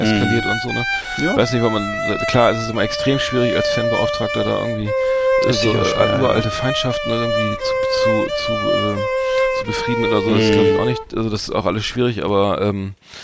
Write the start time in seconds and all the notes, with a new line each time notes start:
0.00 F#5
0.67 G5
1.03 F#5
1.39 E5
2.74 D5
4.85 C5
5.53 D5
6.20 D#5
6.89 D5
7.59 C5
8.28 D5
8.95 C5
9.65 A#4
10.34 A4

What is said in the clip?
eskaliert und so, ne? Mhm. Ja. Weiß nicht, weil man, klar, es ist immer extrem schwierig als Fanbeauftragter da irgendwie so sicher äh, uralte. Feindschaften irgendwie zu, zu, zu, ähm, zu befrieden oder so. Das ist glaube ich auch nicht, also das ist auch alles schwierig, aber ähm,